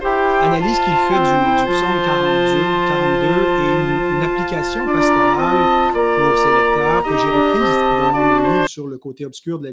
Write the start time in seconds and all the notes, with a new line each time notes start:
0.00 E4 G4 C5 G5
0.56 F4 A5
1.11 C4 G5
1.40 E4
1.64 F3 F4 A5
4.30 F4
4.85 D4 D5
4.97 A#5
5.35 C4 D#5 A5
5.93 A#3 D5 A#5
7.03 D#4 G4 D#5
7.29 D4
7.58 C4 A5
8.12 D4 F#4 D5
8.43 C5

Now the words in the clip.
analyse qu'il fait du, psaume 42, 42 et une, application pastorale pour ses lecteurs que j'ai reprise dans mon livre sur le côté obscur de la